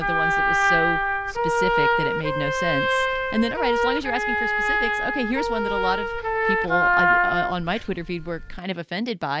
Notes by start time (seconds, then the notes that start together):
0.00 G4
1.34 A#4
2.23 C5
3.55 A#4
4.03 G#4
5.34 A#4
6.22 A4
6.68 F4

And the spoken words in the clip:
of the ones that was so specific that it made no sense. And then, all right, as long as you're asking for specifics, okay, here's one that a lot of people uh, uh, on my Twitter feed were kind of offended by,